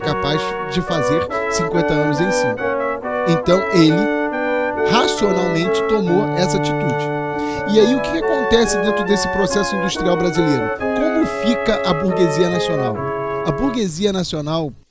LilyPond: <<
  \new Staff \with { instrumentName = "trumpet" } { \time 4/4 \tempo 4 = 139 cis''2 d''4 e''4 | fis''4 g''4 fis''8 e''8 d''4 | e''4 fis''4 g''4 fis''4 | e''2 fis''2~ |
fis''2 gis''4 a''4 | gis''4 a''4 gis''4 fis''4~ | fis''4 gis''8 fis''8 e''2 | dis''2 cis''2 | }
  \new Staff \with { instrumentName = "horn" } { \time 4/4 ais'2 b'4 a'4~ | a'4 b'4 cis''4 b'4 | a'2 b'4 fis'4 | b'4 a'2.~ |
a'2 d''4 cis''4 | d''4 cis''4. b'8 ais'4 | c''8 cis''8 dis''4 cis''2~ | cis''4 c''4 gis'2 | }
  \new Staff \with { instrumentName = "trombone" } { \time 4/4 fis'2. e'4 | d'2 cis'4 fis'4 | e'4 d'2.~ | d'4 cis'4 d'2~ |
d'2~ d'8 e'8 fis'4~ | fis'8 f'8 fis'4 f'4 fis'4 | a'4 gis'2. | a'4 gis'8 fis'8 e'2 | }
  \new Staff \with { instrumentName = "tuba" } { \time 4/4 fis2 b4 cis'4 | d'4 b4 ais4 b4 | cis'4 d'4 b4 a4 | g4 a4 d2~ |
d4 d'8 cis'8 b4 a4 | gis4 fis4 cis'4 dis'4~ | dis'8 cis'8 c'4 cis'2 | fis4 gis4 cis2 | }
>>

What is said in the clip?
capaz de fazer 50 anos em 5. Então ele racionalmente tomou essa atitude. E aí o que, acontece dentro desse processo industrial brasileiro? Como fica a burguesia nacional? A burguesia nacional,